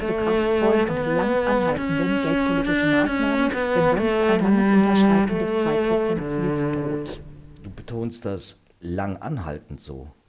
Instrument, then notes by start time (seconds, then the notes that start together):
cello
0.00 A3
0.87 B3
1.76 C#4
2.65 D4
3.06 C#4
3.53 B3
3.97 A3
4.40 G3
5.28 A3
6.18 D3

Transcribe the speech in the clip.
zu kraftvollen und lang anhaltenden geldpolitischen Maßnahmen, wenn sonst ein langes Unterschreiten des 2%-Ziels droht. Du betonst das lang anhaltend so.